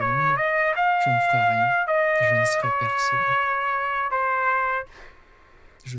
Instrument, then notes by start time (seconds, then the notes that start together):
trumpet
0.00 C#5
0.36 D#5
0.75 F5
1.87 D#5
2.62 C#5
4.11 C5